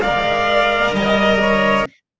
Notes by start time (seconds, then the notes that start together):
0.00 G#3 A#4 D5 F5
0.92 G3 D#5
1.41 C#5